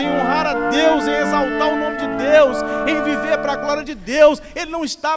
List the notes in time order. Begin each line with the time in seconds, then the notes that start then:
0.00 F3 C4 A4 F5
0.49 A#3 D4 F4
0.73 G4
0.97 A3 A4
1.20 G3
1.48 A3 E5
1.93 A2 C#4
2.17 G4
2.42 D3 A3 F#4 D5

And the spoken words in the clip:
em honrar a Deus, em exaltar o nome de Deus, em viver para a glória de Deus. Ele não está